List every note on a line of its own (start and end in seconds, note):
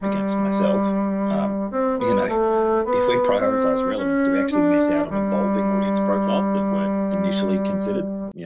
0.01 1.71 G3
1.71 1.99 C4
1.99 2.27 B3
2.28 2.85 A3
2.85 3.38 B3
3.38 3.95 C4
3.96 4.50 C#4
4.50 5.07 D4
5.10 8.32 G3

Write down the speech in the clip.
against myself, um, you know, if we prioritize relevance, do we actually miss out on evolving audience profiles that weren't initially considered? You